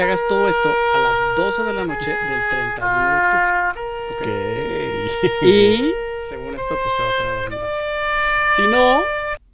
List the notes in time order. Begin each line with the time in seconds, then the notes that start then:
0.00 A#4
1.87 G#4
2.80 F4
3.75 A#4
6.56 C5
7.50 D5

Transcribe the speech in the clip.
hagas todo esto a las 12 de la noche del 31 de octubre. Ok. Y según esto, pues te va a traer abundancia. Si no,